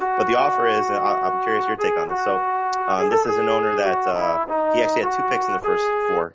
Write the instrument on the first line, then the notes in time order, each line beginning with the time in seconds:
trombone
0.00 F#4
1.78 G#4
2.09 F#4
2.98 G#4
3.11 A4
3.27 G#4
3.84 F#4
4.17 E4
4.48 D#4
5.03 F#4
5.63 G#4